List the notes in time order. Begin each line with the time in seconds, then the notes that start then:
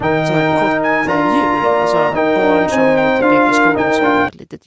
0.00 D#3 D#4 A#4 G5
0.52 D#4
0.83 G#5
1.06 D4 F4 A#5
1.60 A#3 D5
2.12 D#4 A#4 G5
2.41 D4
2.69 C4 C5 G#5
2.97 G5
3.20 D4 F4 F5
3.48 A#4
3.74 D#4 G5
4.00 D4 F4